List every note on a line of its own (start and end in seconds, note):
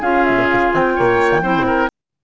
0.00 0.71 C#4
0.00 1.41 F4
0.00 0.93 G#4
0.00 0.25 F5
0.25 0.48 E5
0.50 0.73 F5
0.73 0.96 C4
0.73 1.89 G5
0.95 1.42 A#3
0.95 1.42 C#5
1.42 1.89 C4
1.42 1.89 E4
1.42 1.65 C5
1.66 1.89 A#4